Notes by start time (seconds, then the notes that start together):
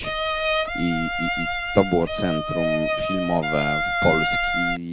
0.03 D#5
0.67 F5
2.06 D#5
3.42 F5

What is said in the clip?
i, i, i to było centrum filmowe Polski.